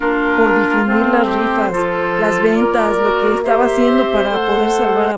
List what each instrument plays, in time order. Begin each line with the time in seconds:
0.00 bassoon A#3, clarinet D4, oboe F4, flute A#4
0.85 bassoon A3, clarinet C4, flute C5
1.25 oboe G4
1.70 bassoon F3, clarinet F4, oboe A4
2.54 bassoon A#3, oboe A#4, flute D5
3.01 clarinet F#4
3.43 clarinet G4, oboe C5, flute E5
3.85 bassoon C4
4.28 bassoon A3, clarinet A4, flute F#5